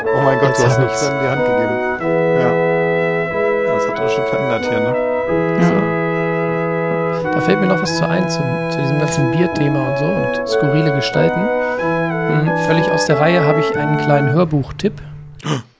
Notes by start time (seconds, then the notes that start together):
0.00 A3 E4 C#5 A5
0.69 F#5
1.34 B3 D#4 B4
1.66 F#4
1.98 E3 B3 G#4 E5
3.29 G#3 E4 B4
3.94 A3 C#5 F#5
4.58 B3 D#4 B4
4.93 E5
5.27 E3 G#4
7.21 D#3 F#4 F#5
7.85 E3 E4 G#5
9.17 E4
9.51 D#4
9.81 C#4 C#5
10.14 B3
10.47 A3 F#5
11.12 B3 D#4 B4
11.78 E3 E4 G#5
12.10 A4 F#5
12.43 D4 B4 G#5
12.75 F#3
13.07 A3 C#4 A4 E5
13.73 D3 A3 F#5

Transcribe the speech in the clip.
Oh mein Gott, Jetzt du hast einem. Fremden die Hand gegeben. Ja. Ja, das hat uns schon verändert hier, ne? Ja. Da fällt mir noch was zu ein zum, zu diesem ganzen Bierthema und so und skurrile Gestalten. Hm, völlig aus der Reihe habe ich einen kleinen Hörbuchtipp.